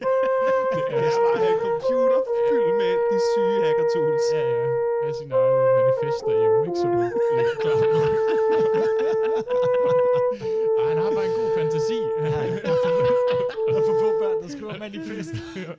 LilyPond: \new Staff \with { instrumentName = "horn" } { \time 4/4 \tempo 4 = 133 c''2 ais'4 a'8 ais'8 | c''4 ais'2.~ | ais'2.~ ais'8. c''16~ | c''4~ c''16 ais'8 a'4 f'4 ais'16~ |
ais'8. a'2.~ a'16~ | a'4 b'2 a'4~ | a'1 | b'2 a'2 | }